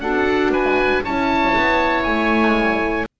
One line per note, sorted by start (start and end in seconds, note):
0.00 1.03 D4
0.00 1.04 F#4
0.00 0.51 A4
0.00 0.51 F#5
0.51 1.02 B4
0.51 1.03 G#5
1.04 1.54 C#4
1.04 3.06 E4
1.04 3.06 C#5
1.04 2.03 A5
1.56 2.06 B3
2.03 3.06 A3
2.03 3.05 G#5